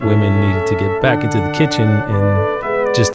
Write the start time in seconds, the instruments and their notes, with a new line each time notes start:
0.00 tuba A2, trombone C#4, horn A4, trumpet E5
0.53 tuba A3
1.01 tuba D3, trombone D4, trumpet F#5
1.58 tuba D4
1.83 tuba C#4
2.09 tuba B3, horn B4, trumpet D5
2.34 tuba A3
2.59 tuba G#3, trombone B3, trumpet E5
2.85 trumpet D5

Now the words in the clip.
women needed to get back into the kitchen and just